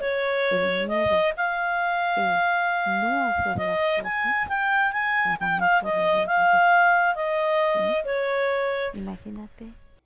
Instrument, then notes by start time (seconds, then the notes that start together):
clarinet
0.00 C#5
0.88 D#5
1.36 F5
3.57 D#5
4.03 G#5
4.48 G5
4.92 G#5
5.39 G5
5.59 F5
5.83 D#5
6.26 F5
7.15 D#5
8.04 C#5